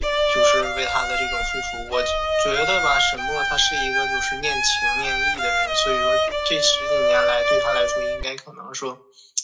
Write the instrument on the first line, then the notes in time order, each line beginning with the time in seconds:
violin
0.02 D5
0.63 F5
1.91 D#5
2.53 F5
3.17 G5
4.42 G#5
5.03 G5
5.38 F5
5.66 D#5
6.31 D5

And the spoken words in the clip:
就是为他的这种付出。我觉得吧，沈墨他是一个就是念情念义的人，所以说这十几年来对他来说应该可能说。